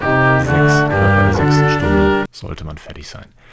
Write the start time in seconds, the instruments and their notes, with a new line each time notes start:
0.00 double bass C3, cello C4, horn D#4, oboe G4
0.22 cello A#3
0.44 double bass D3, cello A3, horn D4, oboe F#4
0.89 double bass G2, cello A#3, oboe G4
1.34 double bass D3, cello D4, horn F#4, oboe A4
1.81 double bass G3, horn G4, oboe A#4